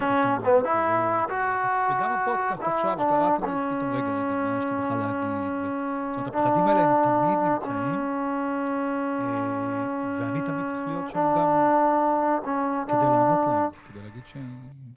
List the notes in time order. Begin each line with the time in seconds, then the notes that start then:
0.00 C#4
0.44 B3
0.64 E4
1.29 F#4
2.61 E4
2.97 D4
3.44 C#4
6.32 D4
7.64 C#4
11.13 D4
12.44 C#4
12.86 D4